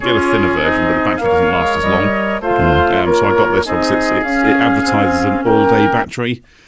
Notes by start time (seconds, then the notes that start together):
0.00 C#4 F4 G#4 C#5
0.60 C4 D#4 D#5
1.16 A#3 F5
1.23 A#4 C#5
1.52 G#3
1.80 G3 D#5
2.40 A3 F4 C5 F5
3.03 A#3 A#4 C#5
3.64 C4 D#4 G#4 D#5
4.22 C#4 F5
4.84 C4
5.44 A#3 A#4 G5